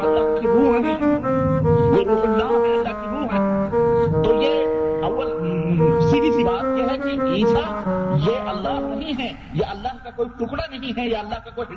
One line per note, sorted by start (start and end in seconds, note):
0.00 0.41 D#3
0.41 0.81 A#3
0.81 0.99 D#4
0.99 1.20 D4
1.22 1.62 C4
1.62 2.03 A#3
2.05 2.46 A3
2.46 2.85 A#3
2.85 3.26 G#3
3.30 3.70 G3
3.70 4.09 A#3
4.09 5.73 D#3
5.77 6.58 A#3
6.58 6.98 C4
6.98 7.17 C#4
7.17 7.37 C4
7.41 7.61 A#3
7.64 7.84 G#3
7.84 8.20 F#3
8.20 8.61 G#3
8.62 9.03 C#3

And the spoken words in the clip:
اللہ کی روح ہے۔ یہ روح اللہ ہے، اللہ کی روح ہے۔ تو یہ اول سیدھی سی بات یہ ہے کہ عیسیٰ یہ اللہ نہیں ہے یہ اللہ کا کوئی ٹکڑا نہیں ہے یہ اللہ کا کوئی